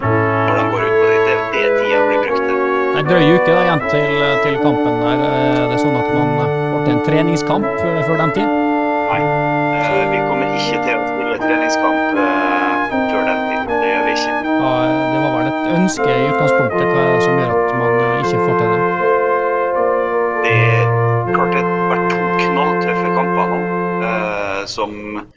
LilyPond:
<<
  \new Staff \with { instrumentName = "trumpet" } { \time 4/4 \tempo 4 = 79 a'4 cis''4 b'4 cis''4 | d''4 e''4 fis''2~ | fis''2 e''4 f''4~ | f''2. g''4 |
gis''4 g''4 gis''4 g''4~ | g''4 f''4 dis''4 d''4 | c''2 d''2 | c''1 | }
  \new Staff \with { instrumentName = "horn" } { \time 4/4 e'4 a'4 b'4 fis'4 | b'4 a'2.~ | a'1~ | a'4 ais'2.~ |
ais'1~ | ais'4 c''4 a'4 ais'4 | a'4 c''4. ais'16 a'16 ais'4 | a'1 | }
  \new Staff \with { instrumentName = "trombone" } { \time 4/4 cis'4 e'4. d'8 cis'4 | fis'4 e'4 d'2~ | d'2 e'4 d'4~ | d'2. dis'4 |
f'4 dis'4 d'4 dis'4~ | dis'4 c'4 f'2~ | f'1~ | f'1 | }
  \new Staff \with { instrumentName = "tuba" } { \time 4/4 a,4 a4 gis4 ais4 | b4 cis'4 d'2 | d4 d'4 cis'4 d'4 | d4 g4 ais4 dis'4 |
d'4 c'4 ais4 dis'4~ | dis'4 a4 f4 ais4 | f4 a4 ais4 ais,4 | f1 | }
>>